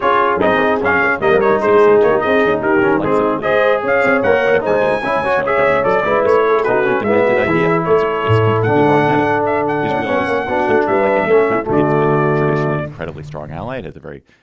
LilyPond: <<
  \new Staff \with { instrumentName = "trumpet" } { \time 4/4 \tempo 4 = 149 cis''4 dis''4 f''4 dis''8 cis''8 | c''4 cis''8 dis''4 ais'4 gis'8~ | gis'8 dis''4 f''4 fis''4 gis''8~ | gis''4. e''4 d''4 cis''8~ |
cis''8 b'4 e''2 cis''8~ | cis''4. fis''2 e''8 | fis''2. e''4~ | e''4 d''2. | }
  \new Staff \with { instrumentName = "horn" } { \time 4/4 gis'2. ais'4 | gis'4~ gis'16 g'16 gis'4 g'4 dis'8~ | dis'8 c''4 cis''2 c''8~ | c''8 cis''2~ cis''8 b'4 |
a'16 gis'16 fis'4 e'8 fis'8 gis'4 a'8~ | a'1~ | a'4 cis''4 fis'4 b'4 | a'8 e'8 fis'2. | }
  \new Staff \with { instrumentName = "trombone" } { \time 4/4 f'4 dis'4 cis'4 ais8 dis'8~ | dis'2. cis'8 c'8~ | c'8 gis'2 ais'4 dis'8~ | dis'8 e'8 fis'8 gis'4 a'8 e'4~ |
e'8 dis'8 cis'8 b4 e'4.~ | e'4. d'2~ d'8~ | d'4 cis'4 d'2 | cis'4 a2. | }
  \new Staff \with { instrumentName = "tuba" } { \time 4/4 cis'4 c'4 cis'4 g4 | gis4 ais8 c'8 cis'8 dis'8 dis8 gis8~ | gis4. cis'8 c'8 ais4 gis8~ | gis8 cis'2 fis8 gis8 a8~ |
a4. gis4 e4 a8~ | a8 a,4 d4 d'4.~ | d'8 cis'8 b8 ais8 b8 a8 g4 | a4 d2. | }
>>